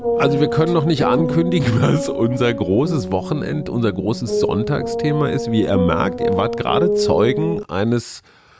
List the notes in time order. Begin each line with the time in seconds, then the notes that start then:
0.00 A#3
0.98 B3
1.89 C#4
2.83 F#3
4.26 G#3
4.78 A#3
5.72 B3
6.18 A#3
6.66 G#3